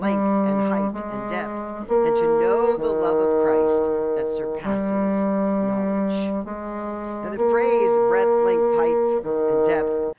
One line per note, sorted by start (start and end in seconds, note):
0.00 0.92 G3
0.92 1.85 G#3
1.88 2.77 A#3
2.77 4.61 D#3
4.64 6.44 G3
6.44 7.36 G#3
7.36 9.21 A#3
9.23 10.13 D#3